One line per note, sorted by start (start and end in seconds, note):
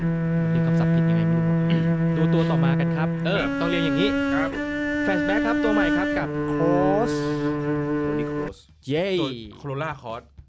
0.00 3.39 E3
3.39 4.52 C#4
4.55 6.21 D4
6.21 8.48 D3